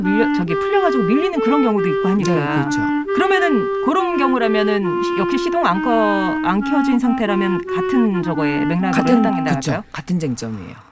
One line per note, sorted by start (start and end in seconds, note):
0.00 0.44 D4
0.46 1.33 G4
1.33 1.74 A4
1.74 2.18 G4
2.20 2.42 F4
2.44 2.63 D#4
2.63 3.05 D4
3.05 3.92 G4
3.95 4.37 F4
4.37 4.80 G4
4.80 5.68 F4
5.70 6.57 D#4
6.57 6.99 C#4
6.99 7.21 C4
7.25 7.63 F4
7.63 8.07 F#4
8.11 8.22 F4
8.22 8.33 D#4
8.33 8.76 D4
8.77 9.64 C4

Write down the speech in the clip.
밀려 저기 풀려가지고 밀리는 그런 경우도 있고 하니까 네, 그렇죠. 그러면은 그런 경우라면은 시- 역시 시동 안, 꺼, 안 켜진 상태라면 같은 저거에 맥락으로 같은 해당된다 그렇죠. 같은 쟁점이에요.